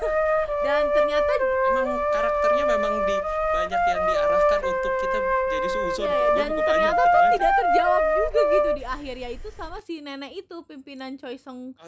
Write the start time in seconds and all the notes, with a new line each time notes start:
0.00 D#5
0.47 D5
1.38 C5
1.85 D5
3.21 D#5
3.70 F5
3.94 D#5
4.14 D5
4.61 C5
5.99 D5
6.46 D#5
6.90 F5
7.39 G5
7.61 F5
7.83 D#5
8.33 D5